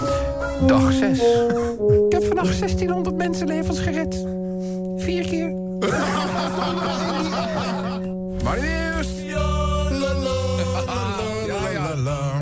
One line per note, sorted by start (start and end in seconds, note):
0.00 0.59 C#4
0.59 1.18 C4
1.18 1.77 A#3
1.77 2.37 G#3
2.41 11.39 F#3